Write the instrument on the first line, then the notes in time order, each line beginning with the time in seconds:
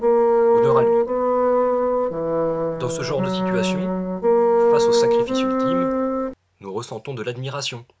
bassoon
0.00 A#3
1.05 B3
2.10 E3
3.16 F#3
4.21 A#3
5.26 C4